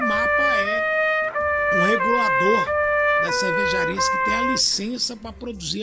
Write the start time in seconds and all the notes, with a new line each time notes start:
0.00 D5
0.64 D#5
1.34 D5
1.99 C5
2.66 D5
3.27 B4
3.97 C5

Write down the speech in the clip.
mapa é um regulador das cervejarias que tem a licença para produzir